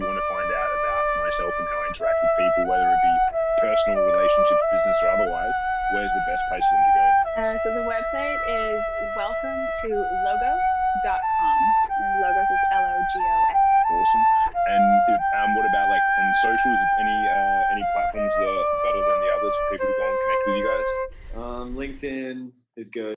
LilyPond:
\new Staff \with { instrumentName = "flute" } { \time 4/4 \tempo 4 = 91 d''2. e''4 | fis''4 e''4 d''4 e''4 | fis''2 g''4 e''4~ | e''2. fis''4~ |
fis''4 a''4 g''2 | a''8 g''8 a''4 f''4 g''4~ | g''2. f''8 dis''8 | d''2 c''2 | }